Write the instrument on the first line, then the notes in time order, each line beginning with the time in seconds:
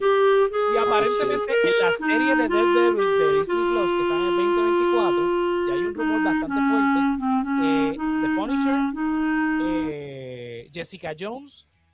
clarinet
0.00 G4
0.50 G#4
1.49 A#4
1.99 D#4
2.48 F4
2.96 G4
3.46 F4
5.95 D#4
6.46 C#4
7.17 C4
7.42 C#4
7.95 D#4
8.43 C#4
8.93 D#4